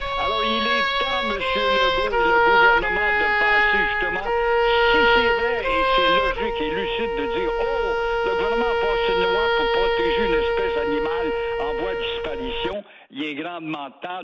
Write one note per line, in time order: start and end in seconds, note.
0.00 1.39 C#5
1.39 2.10 C5
2.11 2.81 A#4
2.81 4.22 G#4
4.24 5.63 A#4
5.63 6.34 C5
6.36 12.71 A#4